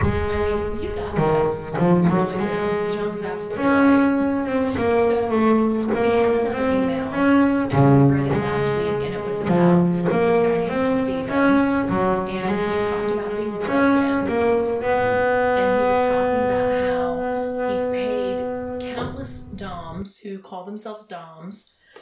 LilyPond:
\new Staff \with { instrumentName = "double bass" } { \time 4/4 \tempo 4 = 101 gis2 dis4 f8 fis8 | gis2 cis'4. c'8 | ais4 a4 ais4 c'4 | cis'4 cis4 gis2 |
f4 ais4 c'4 cis'4 | fis4 gis2 cis'4 | ais4 b2.~ | b1 | }